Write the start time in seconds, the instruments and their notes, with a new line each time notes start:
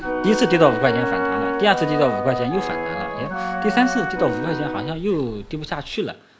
0.00 bassoon B2, clarinet D#4, oboe F#4, flute B4
0.84 bassoon A#3, clarinet C#4, flute C#5
1.63 clarinet B3, bassoon B3, flute D#5
2.49 bassoon E3, oboe G#4, flute C#5
2.91 clarinet A#3
3.09 clarinet G#3
3.28 bassoon F#3, clarinet A#3, oboe F#4
4.12 bassoon B2, clarinet D#4, flute B4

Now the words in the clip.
第一次跌到五块钱反弹了，第二次跌到五块钱又反弹了，耶，第三次跌到五块钱好像又跌不下去了，